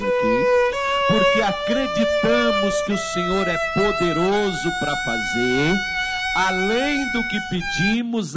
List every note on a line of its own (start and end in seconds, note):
0.00 0.72 B4
0.72 1.44 C#5
1.45 2.89 D5
2.90 4.31 E5
4.31 7.56 F#5
7.59 7.95 G5